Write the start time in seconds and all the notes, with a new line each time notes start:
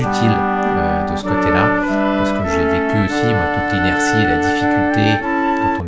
0.00 G3 B3 D4 G4
1.22 F#3 D4 A4 D5
1.82 B4 E5
1.89 G3
2.43 A3 C#4 A4
3.07 D3 D4 F#5
4.58 D4
4.90 G5
5.19 C#4 E4 A5